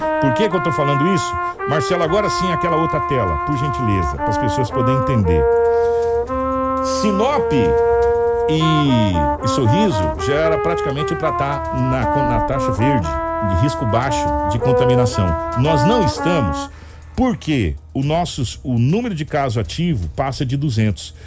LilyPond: \new Staff \with { instrumentName = "trombone" } { \time 4/4 \tempo 4 = 115 dis'4 f'2 g'4 | f'1 | d'4 c'4 ais2 | c'2 ais2~ |
ais8 f'8 dis'8 d'8 c'8 d'8 dis'8 g'8 | gis'4 g'8 f'8 e'4 d'4 | c'8 d'8 e'2 d'4 | b4 e'4 d'4 cis'4 | }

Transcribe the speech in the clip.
Por que, que eu estou falando isso? Marcelo, agora sim aquela outra tela, por gentileza, para as pessoas poderem entender. Sinop e, e Sorriso já era praticamente para estar na, na taxa verde, de risco baixo de contaminação. Nós não estamos porque o, nossos, o número de caso ativo passa de 200.